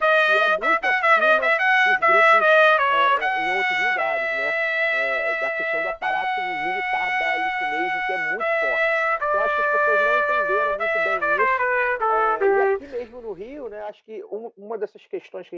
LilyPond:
\new Staff \with { instrumentName = "trumpet" } { \time 4/4 \tempo 4 = 150 dis''4. e''8 fis''8 e''8 dis''8 e''8 | fis''4 e''4 dis''4 cis''4 | fis''2 e''2~ | e''2. fis''4~ |
fis''1~ | fis''4 e''2 d''4~ | d''2. e''4 | d''8 c''8 b'4 a'4 g'4 | }